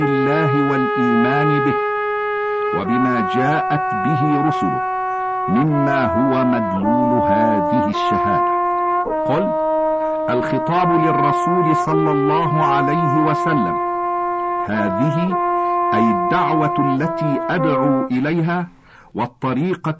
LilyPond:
\new Staff \with { instrumentName = "trombone" } { \time 4/4 \tempo 4 = 106 gis'1~ | gis'4 fis'2.~ | fis'2 e'2 | d'2 f'2 |
dis'2. f'4~ | f'4 g'4 f'2~ | f'2 e'4 f'4~ | f'2 e'4 c'4 | }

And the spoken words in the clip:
الله والإيمان به وبما جاءت به رسله مما هو مدلول هذه الشهادة. قل الخطاب للرسول صلى الله عليه وسلم. هذه أي الدعوة التي أدعو إليها والطريقة